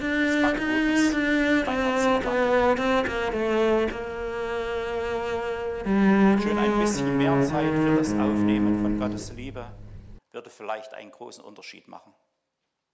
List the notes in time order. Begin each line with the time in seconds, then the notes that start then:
0.00 D4
0.57 D#4
1.12 D4
1.65 C4
2.23 B3
2.77 C4
3.07 A#3
3.32 A3
3.90 A#3
5.85 G3
6.38 G#3
6.94 C#3
7.49 D#3
8.06 G#2